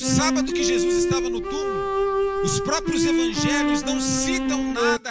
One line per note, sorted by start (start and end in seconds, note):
0.00 0.48 C4
0.49 1.43 F4
1.43 2.85 G4
2.85 3.32 E4
3.35 3.81 D4
3.81 4.76 C4
4.76 4.97 A#3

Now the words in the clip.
sábado que Jesus estava no túmulo, os próprios evangelhos não citam nada